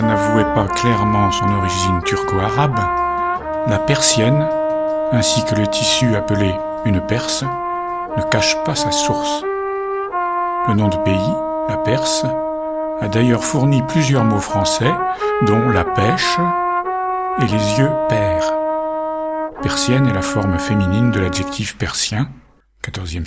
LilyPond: \new Staff \with { instrumentName = "trombone" } { \time 4/4 \tempo 4 = 89 d'4 f'2 g'4 | f'4 dis'2.~ | dis'2. f'4 | dis'4 d'4 g'4 f'4 |
dis'1~ | dis'4 cis'8 dis'8 f'16 fis'16 gis'4 fis'8 | f'4 fis'4 dis'2~ | dis'4 cis'2. | }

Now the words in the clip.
n'avouait pas clairement son origine turco-arabe, la persienne, ainsi que le tissu appelé une perse, ne cache pas sa source. Le nom de pays, la Perse, a d'ailleurs fourni plusieurs mots français, dont la pêche et les yeux pairs. Persienne est la forme féminine de l'adjectif persien, XIVe